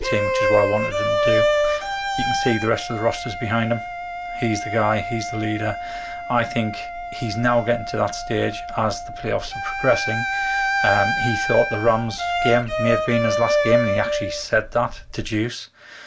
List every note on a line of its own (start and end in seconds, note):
0.02 0.91 C5
0.91 1.80 D5
1.80 2.69 G5
2.69 9.46 F5
9.50 12.17 G5
12.17 12.63 F5
12.67 13.08 D#5
13.08 14.43 D5